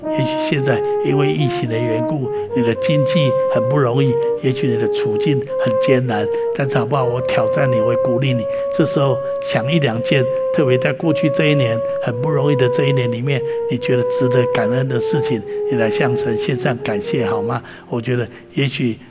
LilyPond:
\new Staff \with { instrumentName = "horn" } { \time 4/4 \tempo 4 = 109 dis'4 gis'4 g'8 f'8 dis'4 | gis'8 ais'8 c''2 ais'4 | gis'2 c''4 ais'4 | gis'8 ais'8 c''2 cis''4~ |
cis''2 c''2 | cis''2 b'2 | ais'4 b'2 a'4 | gis'2 fis'8 gis'8 ais'4 | }